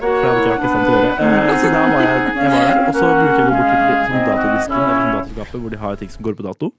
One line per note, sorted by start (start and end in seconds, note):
0.00 0.58 A#3
0.00 0.31 F#4
0.00 0.58 C#5
0.00 2.34 F#5
0.32 0.57 E4
0.57 1.17 B3
0.57 1.15 D4
0.57 1.21 B4
1.17 2.33 C4
1.17 2.35 D#4
1.17 2.92 G#4
2.33 2.92 C#4
2.33 2.64 C#4
2.33 2.94 F5
2.64 2.91 C4
2.91 3.49 A#3
2.91 4.07 C#4
2.91 3.51 F#4
2.91 3.49 F#5
3.49 4.08 G#3
3.49 4.36 G#4
3.49 4.07 F5
4.08 4.66 G#2
4.08 4.66 C4
4.08 4.69 D#5
4.36 4.65 F#4
4.66 5.24 C#3
4.66 5.25 C#4
4.66 5.27 E4
4.66 5.28 C#5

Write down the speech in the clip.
for det hadde ikke jeg vært i stand til å gjøre. Eh, så da var jeg, jeg var der, og så bruker jeg å gå bort til de- sånn datodisken eller sånn datoskapet, hvor de har ting som går på dato.